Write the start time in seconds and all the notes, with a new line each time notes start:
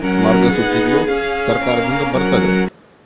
0.00 F#3 C#4 A#4 F#5
0.50 B3 D#4 G#4
1.06 C#4 F5
1.61 A#3 A#4
2.13 F#3 F#5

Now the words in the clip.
ಮಾರ್ಗಸೂಚಿಗಳು ಸರ್ಕಾರದಿಂದ ಬರ್ತದೆ.